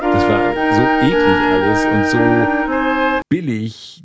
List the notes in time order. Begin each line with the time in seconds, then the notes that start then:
0.00 D4 F4 A#4 F5
0.55 D#4 G5
1.10 A#3 D4 G#5
1.60 D#4 G5
2.13 D4
2.66 C4 C5 G#5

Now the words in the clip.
Das war so eklig alles und so billig.